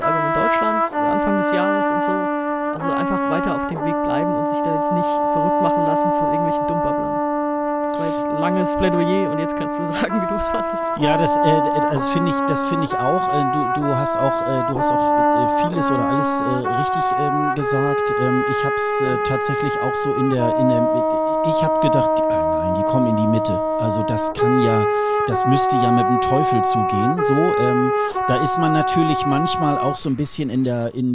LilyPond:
\new Staff \with { instrumentName = "trombone" } { \time 4/4 \tempo 4 = 64 e'4 d'2 cis'4 | d'1~ | d'2~ d'8. e'4 d'16~ | d'8. cis'4 fis'4 e'4 d'16~ |
d'8. cis'4 fis'4 gis'4~ gis'16~ | gis'4.~ gis'16 dis'2~ dis'16~ | dis'2 gis'4 fis'4~ | fis'4 gis'4 fis'2 | }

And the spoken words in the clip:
Album in Deutschland Anfang des Jahres und so. Also einfach weiter auf dem Weg bleiben und sich da jetzt nicht verrückt machen lassen von irgendwelchen Dummbabblern war jetzt langes Plädoyer und jetzt kannst du sagen, wie du es fandest. Ja, das äh, also finde ich, das finde ich auch. Äh, du du hast auch äh, du hast auch äh, vieles oder alles äh, richtig ähm, gesagt. Ähm, ich habe es äh, tatsächlich auch so in der in der ich habe gedacht, die, ah, nein, die kommen in die Mitte. Also das kann ja, das müsste ja mit dem Teufel zugehen. So, ähm, da ist man natürlich manchmal auch so ein bisschen in der in